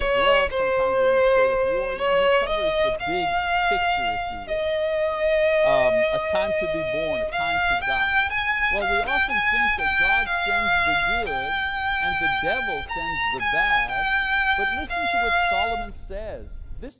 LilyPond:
\new Staff \with { instrumentName = "violin" } { \time 4/4 \tempo 4 = 121 cis''4 c''2. | cis''4 dis''4 f''2~ | f''4 dis''2.~ | dis''2~ dis''8. f''4 g''16~ |
g''8. gis''4 f''8 g''8 gis''4 g''16~ | g''8. f''2 g''4~ g''16~ | g''2 ais''4 gis''4 | g''2 f''2 | }